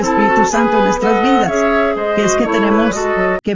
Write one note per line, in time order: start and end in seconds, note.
0.00 0.48 C4
0.00 0.26 E4
0.00 0.50 A4
0.00 0.50 A5
0.26 0.49 F#4
0.49 1.22 B3
0.49 0.97 G#4
0.49 0.99 B4
0.49 0.98 G#5
0.98 1.46 A4
0.98 1.46 D#5
0.98 1.47 F#5
1.22 1.46 C4
1.46 1.95 C#4
1.46 2.18 G#4
1.46 1.94 C#5
1.46 1.95 E5
1.95 2.43 G#3
1.95 2.41 C5
1.95 2.45 D#5
2.18 2.42 F#4
2.41 2.89 A3
2.41 2.91 E4
2.41 2.65 C#5
2.41 2.92 C#5
2.70 2.94 B4
2.89 3.13 G#3
2.89 3.39 F#4
2.89 3.39 D#5
2.95 3.39 A4
3.15 3.39 F#3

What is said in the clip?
Espíritu Santo en nuestras vidas, que es que tenemos que